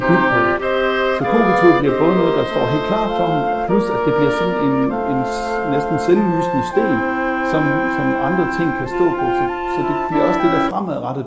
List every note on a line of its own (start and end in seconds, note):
0.00 0.57 C3
0.00 0.30 D#4
0.00 0.59 G4
0.00 0.29 C5
0.29 0.58 F4
0.29 0.59 D5
0.58 1.21 C4
0.58 1.19 G4
0.58 1.22 C5
0.58 1.19 D#5
1.19 1.84 B3
1.19 1.81 G#4
1.19 1.84 D5
1.19 1.80 F5
1.84 2.14 C4
1.84 2.45 G4
1.84 3.67 C5
1.84 3.07 D#5
2.14 2.45 A#3
2.45 3.68 A3
2.45 6.73 F4
3.07 3.67 F5
3.67 4.89 A#3
3.67 4.88 A#4
3.67 4.90 D5
4.88 6.12 A3
4.88 10.08 C5
4.88 6.12 F5
6.12 6.73 F3
6.12 6.71 A5
6.71 8.89 C4
6.71 8.87 E4
6.71 8.84 G5
8.84 9.80 F4
8.84 10.11 F4
8.84 9.15 A5
9.17 9.47 G5
9.47 10.38 A5
9.80 10.10 E4
10.10 10.40 D4
10.10 10.71 E4
10.10 10.71 E5
10.38 10.71 C#4
10.38 10.69 G5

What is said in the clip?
bygge på det. Så kogitoet bliver både noget, der står helt klart for ham, plus at det bliver sådan en, en næsten selvlysende sten, som, som andre ting kan stå på. Så, så det bliver også det, der fremadrettet